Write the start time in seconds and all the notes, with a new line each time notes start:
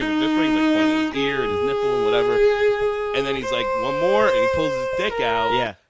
0.00 D#4
1.13 G#4
3.42 C5
5.09 A#4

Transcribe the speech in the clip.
Is it this ring?" He's like pointing at his ear and his mm-hmm. nipple and whatever. And then he's like, "One more," and he pulls his dick out. Yeah.